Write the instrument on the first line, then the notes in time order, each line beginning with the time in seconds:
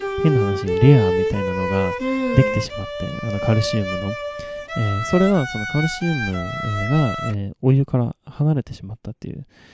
violin
0.00 G4
0.65 A4
1.32 B4
1.99 C5
2.69 D5
4.68 E5
5.34 F#5
6.00 G5
6.32 E5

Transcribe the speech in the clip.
変な話レアみたいなのがうん。できてしまって、あのカルシウムの、えーそれはそのカルシウムえーが、えーお湯から離れてしまったっていう、